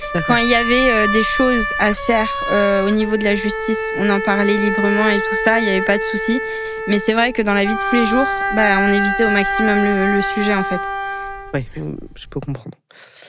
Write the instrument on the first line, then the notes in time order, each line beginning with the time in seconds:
oboe
0.00 D5
1.95 C#5
2.99 A4
7.62 G4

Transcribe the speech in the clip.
Quand il y avait euh, des choses à faire euh, au niveau de la justice, on en parlait librement et tout ça, il n'y avait pas de souci. Mais c'est vrai que dans la vie de tous les jours, bah, on évitait au maximum le, sujet en fait. Oui, je peux comprendre.